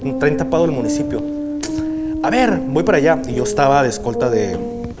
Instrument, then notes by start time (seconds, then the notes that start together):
tuba
0.00 C4
0.80 D4
1.64 D#4
2.45 C4
3.30 G#3
4.11 A#3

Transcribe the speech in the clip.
traen tapado el municipio. A ver, voy para allá. Y yo estaba de escolta de,